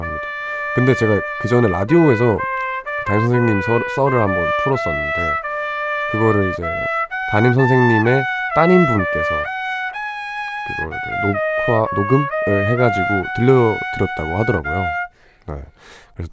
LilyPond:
\new Staff \with { instrumentName = "trumpet" } { \time 4/4 \tempo 4 = 127 d''1 | b'4 c''4 d''8 c''8 b'4~ | b'8 c''8 d''4 e''4. d''8~ | d''2 e''4 fis''4 |
a''4 fis''4 e''4 d''4 | fis''4 gis''2 fis''8 f''8 | dis''4 cis''4 dis''4 f''4 | fis''2. f''4 | }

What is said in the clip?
합니다. 근데 제가 그 전에 라디오에서 담임 선생님 서, 썰을 한번 풀었었는데 그거를 이제 담임 선생님의 따님 분께서 그거를 녹화 녹음을 해가지고 들려드렸다고 하더라고요. 네, 그래서